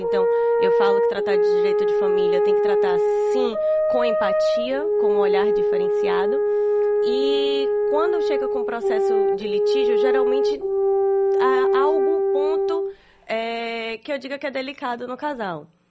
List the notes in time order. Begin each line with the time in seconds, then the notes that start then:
0.00 A#4
1.15 G#4
3.52 D#5
4.71 G#4
8.80 G4
9.40 G#4
10.59 G4